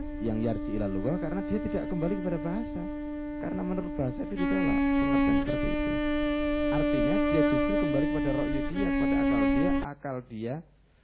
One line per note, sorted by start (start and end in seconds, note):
0.00 4.36 D4
4.36 5.45 C#4
5.45 8.73 D4
8.73 9.82 C#4